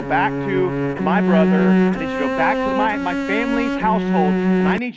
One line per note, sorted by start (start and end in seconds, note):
0.00 0.95 C#3
0.98 1.94 F#3
1.94 2.90 C4
2.90 3.81 C#4
3.81 4.76 F#3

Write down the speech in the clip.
back to my brother. I need you to go back to my, my family's household. And I need